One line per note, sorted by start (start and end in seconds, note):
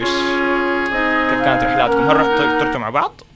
0.00 0.90 C#4
0.00 0.92 F4
0.00 1.84 G#4
0.00 0.91 C#5
0.90 1.82 C4
0.90 1.84 D#4
0.90 1.37 D#5
1.39 1.84 F5
1.84 2.76 A#3
1.84 2.29 C#4
1.84 2.76 A#4
1.84 2.76 F#5
2.29 2.75 D#4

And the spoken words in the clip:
إيش كيف كانت رحلاتكم؟ هل رحتوا طرتوا مع بعض؟